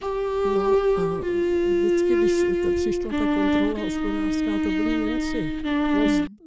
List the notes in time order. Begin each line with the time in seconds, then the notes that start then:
0.01 G4
1.22 F4
3.11 D4
3.77 D#4
5.63 D4